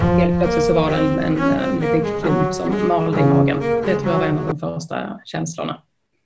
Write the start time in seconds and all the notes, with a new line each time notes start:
0.00 F3
0.44 A#3
0.90 C4
1.37 C#4
1.58 C4
1.80 A#3
2.02 G#3
2.27 F#3
2.69 G#3
3.15 C#3
3.60 A#3
3.84 G#3
4.04 F#3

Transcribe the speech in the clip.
helt plötsligt så var det en, en, en liten klump som malde i magen. Det tror jag var en av de första känslorna.